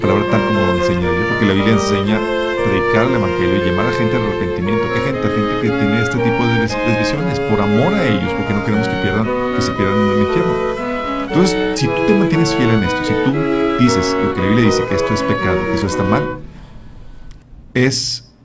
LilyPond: <<
  \new Staff \with { instrumentName = "oboe" } { \time 4/4 \tempo 4 = 117 c''2 d''4 dis''4 | c''4 d''4 c''2~ | c''4 cis''4 dis''4 f''4 | g''4 gis''4 f''2~ |
f''4 fis''4 dis''2~ | dis''4 e''4 fis''4 gis''4 | fis''2 e''2 | dis''4 cis''2 b'4 | }
  \new Staff \with { instrumentName = "violin" } { \time 4/4 a'8 ais'8 c''4 ais'2 | c''4. ais'4. a'4~ | a'4 ais'4 gis'2 | ais'4 c''4 gis'2 |
ais'2 fis'4 b'4~ | b'2 a'4 gis'4 | cis''4 b'8 a'8 gis'4 fis'4~ | fis'8 b'4. ais'4 fis'4 | }
  \new Staff \with { instrumentName = "viola" } { \time 4/4 f'2. g'4 | f'1~ | f'2 dis'4 cis'4~ | cis'4 dis'4 cis'2~ |
cis'2 b4 fis'4~ | fis'4 b8 cis'8 dis'4 e'4~ | e'4 dis'4 e'4 cis'4 | dis'8 fis'8 gis'8 cis'8 fis'8 e'8 dis'4 | }
  \new Staff \with { instrumentName = "bassoon" } { \time 4/4 f8 g8 a8 f8 ais8 gis8 g4 | a4 ais4 f2~ | f4 ais8 c'4. cis'4 | ais4 gis4 cis4 cis'8 c'8 |
ais8 gis8 fis4 b8 cis'8 b4 | a4 gis4 fis4 e4 | a4 b4 cis'4 ais4 | b8 dis8 e4 fis4 b,4 | }
>>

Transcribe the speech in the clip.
palabra tal como enseña la Biblia, porque la Biblia enseña predicar el evangelio y llamar a gente al arrepentimiento. ¿Qué gente? A gente que tiene este tipo de desvi- desviaciones por amor a ellos, porque no queremos que pierdan, que se pierdan en el infierno. Entonces, si tú te mantienes fiel en esto, si tú dices lo que la Biblia dice, que esto es pecado, que eso está mal, es